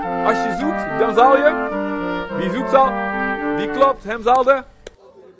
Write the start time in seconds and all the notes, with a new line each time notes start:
0.00 F3 C4 A4 F5
0.57 G3 A#3 G4 D#5
0.87 A3 C4
1.13 A#3 D4 F4 D5
1.43 A3 C4
1.68 G3 D4 A#4
1.98 F3
2.26 E3 G3 C5
2.55 F#3 A3 A4
2.82 G3 A#3 G4 A#4
3.11 C4 A4
3.36 D3 D4
3.66 F#4